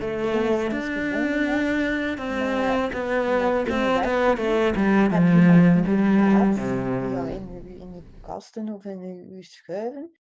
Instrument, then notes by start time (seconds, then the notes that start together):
cello
0.00 A3
0.71 D4
2.17 C4
2.92 B3
3.69 C4
4.04 B3
4.37 A3
4.75 G3
5.10 F3
5.87 G3
6.56 C3